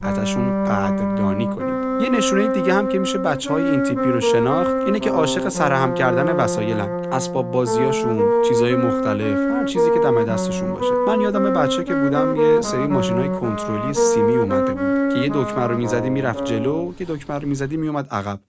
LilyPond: \new Staff \with { instrumentName = "bassoon" } { \time 4/4 \tempo 4 = 114 g2. c'4~ | c'2~ c'8 cis'4 c'8 | ais8 c'4 c4 f4.~ | f2~ f8 a4 ais8~ |
ais8 c'4 cis'4 ais4 fis8~ | fis8 b4 c'4 cis'8 c'8 ais8 | gis8 fis4 gis4 ais4 c'8 | cis'4 gis4 gis,4 cis4 | }